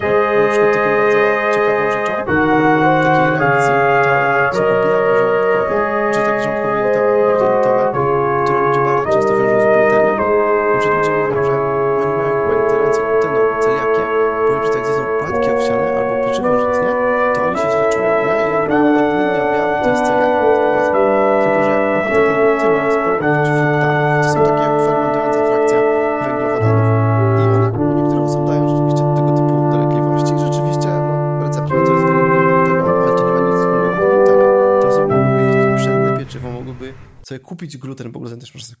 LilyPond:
<<
  \new Staff \with { instrumentName = "trumpet" } { \time 4/4 \tempo 4 = 53 dis''2 fis''4 f''4 | dis''2. cis''4 | dis''4 c''4 cis''2~ | cis''2~ cis''8 d''4 e''8~ |
e''8 fis''2 e''4.~ | e''8 fis''4 e''2~ e''8~ | e''8 d''2.~ d''8 | c''4 d''2 e''4 | }
  \new Staff \with { instrumentName = "horn" } { \time 4/4 c''2 ais'8 c''8 cis''4~ | cis''2 c''4 gis'4 | ais'4 gis'2~ gis'8 a'8~ | a'4. cis''4 b'4 a'8~ |
a'4. b'2 a'8~ | a'1 | g'8 f'2.~ f'8 | g'4 a'4 g'2 | }
  \new Staff \with { instrumentName = "trombone" } { \time 4/4 gis'2 fis'4 gis'4 | ais'4 gis'4. fis'8 f'4 | dis'2 e'2~ | e'4. fis'2 e'8~ |
e'8 d'2. cis'8~ | cis'8 d'2. cis'8~ | cis'8 d'2.~ d'8 | c'2 b4 g4 | }
  \new Staff \with { instrumentName = "tuba" } { \time 4/4 gis2 dis4 cis4 | fis4 gis2 cis4 | g4 gis4 cis4 a4~ | a4. ais4 b4 cis'8~ |
cis'8 d'8 cis'8 b8 a8 g4 a8~ | a8 d4 a2 a,8~ | a,8 d2.~ d8 | e4 f4 g4 c4 | }
>>